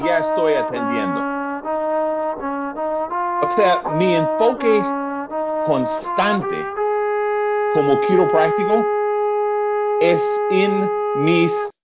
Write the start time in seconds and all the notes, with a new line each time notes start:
0.00 D#4
0.75 C#4
1.63 D#4
2.40 C#4
2.75 D#4
3.09 F4
3.87 D#4
4.57 C#4
5.29 D#4
6.03 F4
6.41 G4
6.75 G#4